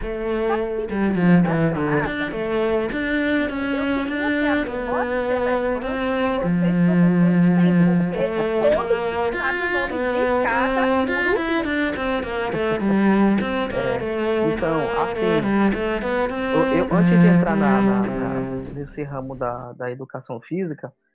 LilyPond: \new Staff \with { instrumentName = "cello" } { \time 4/4 \tempo 4 = 103 a4. g8 f8 e8 d8 d'8 | a4 d'4 cis'4 d'4 | b2 c'4 f4~ | f2 a4 ais4 |
f'4 b4 c'4 f'8 e'8 | d'8 c'8 ais8 a8 g4 c'8 ais8 | a4 ais4 a8 g8 a8 b8 | c'4 f4 g4 c4 | }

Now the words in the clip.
Sabe o que eu fico impressionada? E eu queria ter a memória de elefante que vocês, professores, têm, porque todo mundo sabe o nome de cada curumim. é, então, assim, eu, eu, antes de entrar na, na, na, nesse ramo da, da educação física,